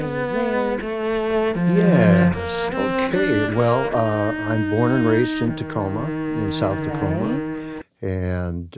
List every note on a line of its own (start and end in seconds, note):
0.00 0.78 B3
0.80 1.55 A3
1.55 2.33 F3
2.33 2.72 A#3
2.72 3.11 C4
3.13 3.52 D4
3.52 3.91 A#3
3.92 5.48 D#4
5.48 7.81 D#3